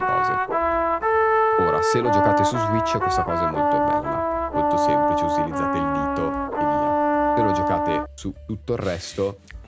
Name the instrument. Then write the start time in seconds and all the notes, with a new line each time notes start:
trombone
0.00 F#4
0.51 E4
1.01 A4
2.04 D4
2.53 E4
3.00 F#4
3.28 E4
3.53 D4
4.03 E4
4.51 D4
5.50 C#4
6.55 D4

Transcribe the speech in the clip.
cose. Ora, se lo giocate su Switch questa cosa è molto bella, molto semplice, utilizzate il dito e via. Se lo giocate su tutto il resto